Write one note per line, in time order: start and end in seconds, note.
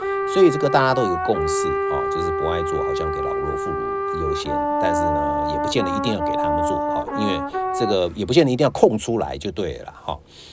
0.00 0.89 G4
0.90 1.33 F#4
1.33 4.44 G4
4.44 5.75 D4
5.75 6.17 C#4
6.17 7.05 D4
7.10 7.52 C#4
7.52 7.97 F#4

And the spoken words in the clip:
所以这个大家都有共识啊，就是不爱做，好像给老弱妇孺优先，但是呢，也不见得一定要给他们做啊，因为这个也不见得一定要空出来就对了哈。